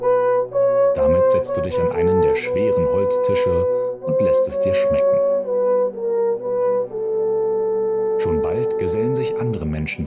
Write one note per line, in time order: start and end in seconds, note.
0.01 0.49 B4
0.51 0.96 C#5
0.96 1.45 C5
1.45 1.70 C#5
1.70 1.93 B4
1.93 2.41 A4
2.43 4.00 B4
4.01 4.49 C5
4.49 5.44 C#5
5.44 5.92 B4
5.93 6.39 A#4
6.39 6.88 B4
6.90 9.68 A4